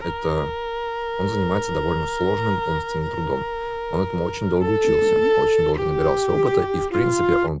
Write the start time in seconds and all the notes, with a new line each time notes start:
0.00 A#4
4.59 A4
5.76 G4
6.91 F4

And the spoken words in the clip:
это... Он занимается довольно сложным умственным трудом. Он этому очень долго учился, Мгм. очень долго набирался опыта, и, в принципе, он